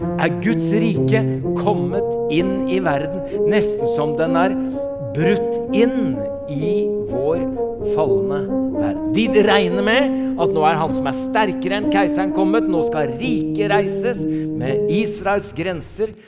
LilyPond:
\new Staff \with { instrumentName = "tuba" } { \time 4/4 \tempo 4 = 127 f4 e4 c4 f4 | ais4 c'4 cis'4 gis4 | ais4 c'4 cis'4 ais4 | c'4 cis'4 gis4 cis'8 c'8 |
ais8 gis8 g4 c'8 d'8 dis'8 c'8 | a8 b8 c'4 g4 c'4~ | c'4 d'4 dis'4 ais4 | dis4 g4 dis4 gis4 | }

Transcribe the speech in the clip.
er Guds rike kommet inn i verden, nesten som den er brutt inn i vår falne verden. De regner med at nå er han som er sterkere enn keiseren, kommet. Nå skal riket reises med Israels grenser.